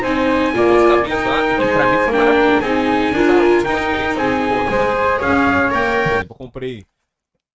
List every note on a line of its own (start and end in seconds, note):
0.00 0.54 C4
0.00 0.52 D#4
0.00 0.52 C5
0.00 1.06 G#5
0.52 1.06 A#3
0.52 1.02 F4
0.52 1.07 D5
1.02 2.06 D#4
1.02 1.58 D#4
1.09 1.58 A#4
1.09 1.60 G5
1.58 2.06 G#3
1.58 2.09 C5
1.58 2.12 G#5
2.06 2.58 A#3
2.06 2.63 D4
2.06 2.60 A#4
2.13 2.60 G5
2.60 3.12 C4
2.60 3.14 D#4
2.60 3.12 G#4
2.60 3.63 G#5
3.12 3.63 D4
3.12 3.64 F4
3.12 4.18 A#4
3.63 4.68 D#4
3.63 4.15 D#4
3.63 4.15 G5
4.15 4.66 C4
4.15 4.70 G#4
4.15 5.20 G#5
4.69 5.20 G#3
4.69 5.70 G#4
4.69 5.18 C5
5.18 5.72 C#4
5.18 6.21 C#5
5.18 5.73 F5
5.70 6.22 A#3
5.70 6.22 A#4
5.70 6.22 G5